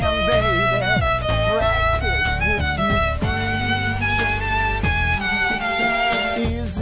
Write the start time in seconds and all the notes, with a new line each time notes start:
0.02 D#5
0.41 E5
0.81 F#5
1.01 E5
1.21 D#5
1.61 E5
2.00 F#5
2.40 G#5
2.59 F#5
2.77 E5
3.24 F#5
4.00 G#5
4.40 A5
4.83 G#5
5.19 F#5
5.59 F5